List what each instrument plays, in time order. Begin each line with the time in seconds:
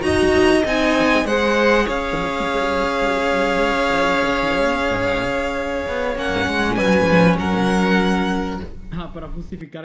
0.00 cello D#4, viola F#4, violin D#5 A#5
0.65 cello C4, viola D#4, violin G#5
1.25 cello G#3, viola G#4, violin C5 F#5
1.85 cello C#4, violin C#5 F5
5.87 cello B3
6.15 cello A#3, viola C#4, violin F#5
6.47 cello G#3
6.74 cello F#3, violin B4 G#5
7.06 cello F3
7.37 cello F#3, violin A#4 F#5